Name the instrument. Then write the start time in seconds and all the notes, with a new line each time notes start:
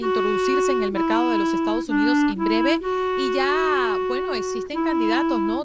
clarinet
0.00 F#4
0.92 E4
1.87 D4
2.36 E4
2.80 F#4
4.72 E4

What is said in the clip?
introducirse en el mercado de los Estados Unidos en breve y ya, bueno, existen candidatos, ¿no?